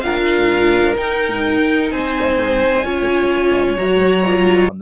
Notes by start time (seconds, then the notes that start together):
0.00 D4 F4 A#4 F5
0.95 D#4 G5
1.91 C4 C5 G#5
2.83 C#4 F4 C#5
3.77 F#3 F#4 A#5
4.25 F4